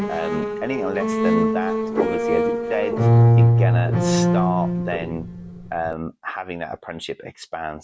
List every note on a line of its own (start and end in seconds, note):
0.00 0.98 G#3
0.98 1.97 A3
2.00 2.97 A#3
2.97 3.93 A#2
3.93 4.92 F3